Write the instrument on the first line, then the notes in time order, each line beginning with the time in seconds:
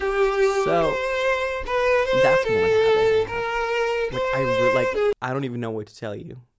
violin
0.00 G4
0.81 C5
1.66 B4
2.05 C5
2.43 A4
3.27 A#4
4.12 C5
4.94 G#4